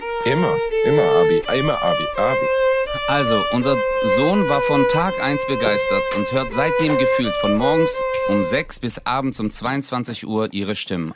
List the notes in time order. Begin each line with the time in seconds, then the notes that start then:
0.00 A#4
0.70 A4
1.45 D5
2.14 C5
2.86 D5
3.61 C5
4.32 B4
5.06 C5
6.52 B4
6.86 C5
7.23 D5
7.59 B4
7.93 C5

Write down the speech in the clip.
Immer, immer Abi, immer Abi, Abi. Also, unser Sohn war von Tag eins begeistert und hört seitdem gefühlt von morgens um 6 bis abends um 22 Uhr ihre Stimmen.